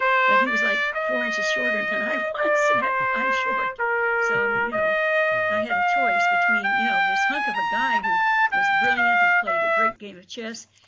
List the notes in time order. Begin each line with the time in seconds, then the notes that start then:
0.00 C5
0.46 D5
0.93 D#5
2.37 D5
2.81 C5
3.78 A#4
4.71 D#5
5.69 F5
6.63 G5
7.33 G#5
7.54 A#5
8.03 A5
8.51 G5
8.96 F5
9.46 E5